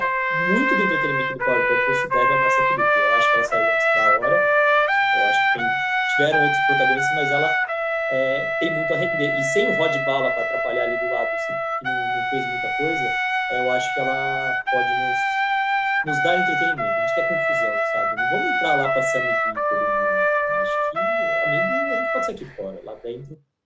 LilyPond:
\new Staff \with { instrumentName = "trumpet" } { \time 4/4 \tempo 4 = 86 c''2 b'4 c''4 | d''4 e''4 d''4 g''4 | fis''4 g''4 fis''4 e''4~ | e''1~ |
e''4 fis''2.~ | fis''4 g''2 fis''4 | e''2 fis''4 e''4 | d''2 e''2 | }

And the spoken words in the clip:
muito do entretenimento do Power Couple se deve a Marcia Felipe. Eu acho que ela saiu antes da hora. Eu acho que tem, tiveram outros protagonistas, mas ela é, tem muito a render. E sem o Rod Bala para atrapalhar ali do lado, que não, não fez muita coisa, é, eu acho que ela pode nos, nos dar entretenimento. A gente quer confusão, sabe? Não vamos entrar lá para ser amiguinho todo mundo. Acho que amigo a gente pode ser aqui fora. Lá dentro